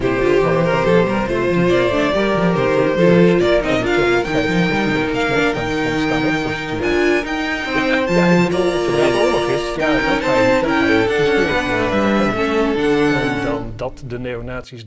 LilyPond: <<
  \new Staff \with { instrumentName = "violin" } { \time 4/4 \tempo 4 = 141 c''1 | d''2 c''2 | d''8 dis''8 f''4 g''2 | f''4 g''2. |
gis''4 g''2 a''4 | ais''2. g''4 | a''4 g''4 fis''2 | e''2 fis''2 | }
  \new Staff \with { instrumentName = "violin" } { \time 4/4 g'4. ais'8 a'8 ais'8 c''4~ | c''4 ais'2 a'4 | ais'1~ | ais'1~ |
ais'2 c''2 | d''2. ais'4 | c''4 ais'8 a'4. b'4~ | b'4 a'2. | }
  \new Staff \with { instrumentName = "viola" } { \time 4/4 e'8 f'8 g'2 f'4~ | f'8 d'8 g'2 f'4~ | f'8 dis'8 f'4 dis'2~ | dis'8 d'8 dis'2. |
f'4 dis'2 f'4~ | f'2. dis'4~ | dis'4 e'4 d'2~ | d'4 cis'4 d'4 cis'4 | }
  \new Staff \with { instrumentName = "cello" } { \time 4/4 c8 d8 e4 f8 g8 a8 f8 | ais8 a8 g8 f8 dis4 f4 | ais8 c'8 d'8 ais8 dis8 f8 g8 dis8 | ais4 dis2. |
d'4 dis'4 c'4 f4 | ais2. dis'8 cis'8 | c'4 cis'4 d'8 cis'8 b8 a8 | g4 a4 d2 | }
>>